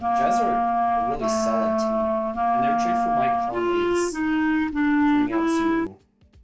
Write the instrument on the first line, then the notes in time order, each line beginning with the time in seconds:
clarinet
0.00 A#3
1.19 A3
2.34 A#3
3.52 F4
4.11 D#4
4.72 D4
5.29 E4